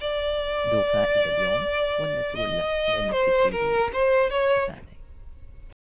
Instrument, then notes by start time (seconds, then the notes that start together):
violin
0.00 D5
2.35 D#5
3.11 C5
3.51 A#4
3.93 C5
4.30 C#5